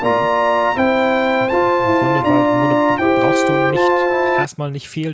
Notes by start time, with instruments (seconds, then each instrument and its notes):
0.00 tuba A#3, trombone F4, horn D5, trumpet A#5
0.75 tuba C4, trombone E4, horn C5, trumpet G5
1.48 tuba F4, trombone F4, trumpet A5
1.84 tuba E4
2.23 tuba D4, horn D5, trumpet A#5
2.98 tuba E4, trombone G4, horn C5, trumpet G5
3.72 tuba F4, trombone F4, trumpet A5
4.09 trombone E4